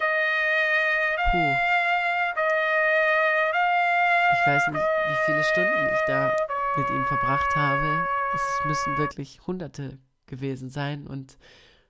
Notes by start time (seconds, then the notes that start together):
0.00 D#5
1.17 F5
2.36 D#5
3.53 F5
4.73 D#5
6.48 C#5